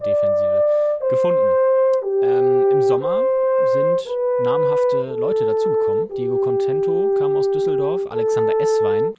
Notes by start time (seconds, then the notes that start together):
0.00 D5
1.00 C5
2.02 G4
3.00 C5
4.05 B4
5.07 A4
6.10 G4
8.11 A4